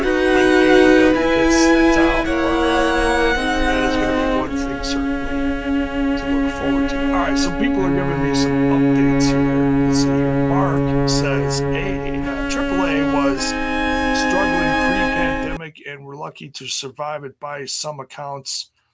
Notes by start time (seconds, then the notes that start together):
0.00 D#4 F#4 B4 F#5
1.14 E4 G#5
2.24 A#3 C#5 F#5
3.35 C4 D#4 G#4
4.46 C#4 F5
7.78 C#3
12.25 C#4
13.35 C4 D#4 G#5